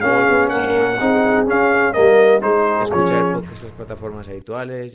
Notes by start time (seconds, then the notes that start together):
0.00 C#4 G#4 F5
0.29 B3
0.49 A#3 A#4 F#5
1.00 C4 D#4 G#4
1.46 C#4 F5
1.93 G3 A#3 A#4 D#5
2.40 G#3 D#4 G#4 C5
2.91 F3 C#4 C#5